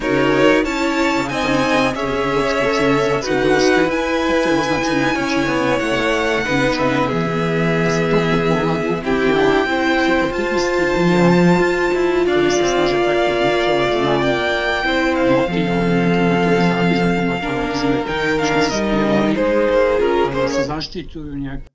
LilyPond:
<<
  \new Staff \with { instrumentName = "violin" } { \time 4/4 \tempo 4 = 93 cis''4 a''4 gis''4 e''4~ | e''4 fis''4 gis''2~ | gis''4 fis''4. e''4.~ | e''2 g''2 |
a''2. f''4~ | f''2 g''4. f''8~ | f''1 | g''8 f''8 dis''4 c''4 ais'8 c''16 cis''16 | }
  \new Staff \with { instrumentName = "violin" } { \time 4/4 ais'4 cis''4 dis''4 cis''4~ | cis''4 b'2. | cis''2 b'4 gis'4~ | gis'2 g'4 c''4~ |
c''2. d''4~ | d''2. c''4 | a'2. ais'4~ | ais'2 gis'2 | }
  \new Staff \with { instrumentName = "viola" } { \time 4/4 fis'4 e'4 dis'4 gis'4 | a'4 fis'4 e'2~ | e'2 dis'4 b4~ | b2 c'8 d'8 e'4 |
f'1~ | f'2. e'4 | c'2. d'4 | dis'8 d'8 dis'2 f'8 cis'8 | }
  \new Staff \with { instrumentName = "cello" } { \time 4/4 dis'4 cis'4 c'4 cis'4~ | cis'4 dis'4 e'4. dis'8 | cis'8 b8 a4 b4 e4~ | e2 e'4 c'4 |
f'4 f4 f'8 e'8 d'8 c'8 | ais4. a8 ais4 c'4 | f2. ais4 | dis4 g4 gis8 ais8 cis'8 ais8 | }
>>